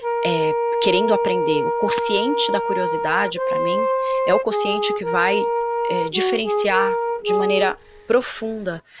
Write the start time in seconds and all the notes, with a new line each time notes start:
0.00 A#4
3.35 C5
4.45 G#4
5.01 A#4
6.11 F#4
6.41 G#4
6.67 A#4
7.21 G#4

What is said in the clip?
é, querendo aprender. O consciente da curiosidade, para mim, é o consciente que vai é, diferenciar de maneira profunda